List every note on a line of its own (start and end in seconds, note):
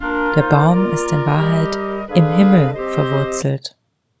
0.00 1.39 A#3
0.00 0.34 D4
0.00 0.69 F4
0.00 0.35 A#4
0.35 0.70 D#4
0.35 0.66 C5
0.66 1.34 F4
0.66 2.07 A#4
0.66 1.35 D5
1.34 2.08 G3
1.34 2.03 G4
1.34 2.08 D#5
2.07 2.76 D3
2.07 2.74 G#4
2.07 2.74 B4
2.07 2.72 F5
2.72 3.42 C4
2.72 3.42 G4
2.72 3.42 C5
2.72 3.41 D#5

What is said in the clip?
Der Baum ist in Wahrheit im Himmel verwurzelt.